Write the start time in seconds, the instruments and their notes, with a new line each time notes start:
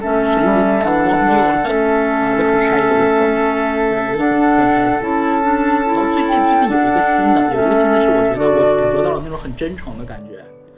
0.00 bassoon A3, clarinet C#4, oboe A4, flute E5
0.44 bassoon G3
0.82 bassoon E3, clarinet D4, flute F#5
1.25 bassoon D3
1.64 bassoon A3, clarinet C#4, flute E5
4.16 clarinet D4, bassoon D4, flute F#5
5.00 bassoon C#4, clarinet E4, flute A5
5.42 clarinet D4
5.85 clarinet E4
6.27 flute G5
6.66 clarinet D4, bassoon D4, flute F#5
7.50 bassoon A3, clarinet C#4, flute E5
8.32 bassoon D3, clarinet F#4, flute D5